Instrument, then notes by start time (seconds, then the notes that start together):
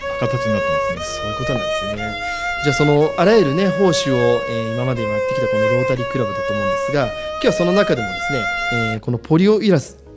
violin
0.00 C#5
0.96 D#5
1.97 F5
3.00 C#5
4.95 C5
5.97 C#5
6.99 D#5
7.95 F5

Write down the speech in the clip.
形になってますね。そういうことなんですね。じゃあそのあらゆるね奉仕を、えー、今までやってきたこのロータリークラブだと思うんですが、今日はその中でもですね、えー、このポリオイラス